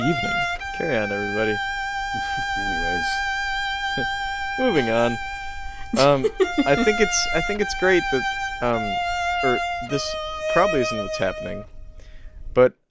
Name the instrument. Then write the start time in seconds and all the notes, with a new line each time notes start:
violin
0.00 F5
0.60 G5
6.42 F5
7.58 G5
8.72 F5
9.89 D#5